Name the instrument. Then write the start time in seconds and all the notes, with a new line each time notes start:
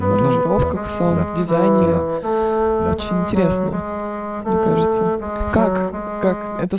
bassoon
0.00 B3
0.74 G#3
1.46 E3
2.22 A3
2.97 G#3
3.33 F#3
3.71 G#3
4.43 A3
5.20 G#3
5.56 F#3
5.91 G#3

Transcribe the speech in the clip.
Ну, аранжировках, да, в саунд-дизайне? Да. да. Очень интересно, мне кажется. Как? Как это